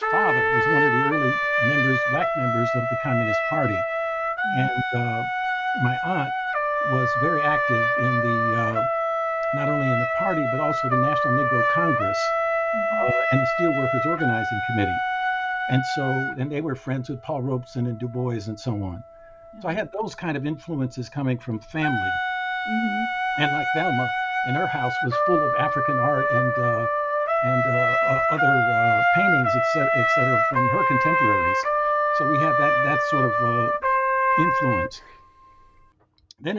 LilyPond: \new Staff \with { instrumentName = "trumpet" } { \time 4/4 \tempo 4 = 55 a'4 d''4 e''2 | fis''2 d''2 | e''2 d''4 e''4~ | e''4 fis''2 e''4~ |
e''1 | fis''2. d''4~ | d''4 e''4 f''4 e''4 | c''4 d''2 c''4 | }